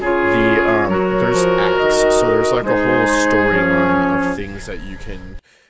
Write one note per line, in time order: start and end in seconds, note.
0.00 0.87 C#3
0.00 0.89 F4
0.00 0.87 G#4
0.00 1.76 C#5
0.87 1.31 F#3
0.87 2.63 F#4
0.87 2.63 A#4
1.32 1.76 F3
1.76 2.62 D#3
1.76 2.63 D#5
2.62 3.49 G#3
2.62 3.51 D#4
2.62 4.39 G#4
2.62 3.51 C5
3.50 4.37 F3
3.50 4.39 C#4
3.50 4.37 C#5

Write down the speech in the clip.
the um, there's acts, so there's like a whole storyline of things that you can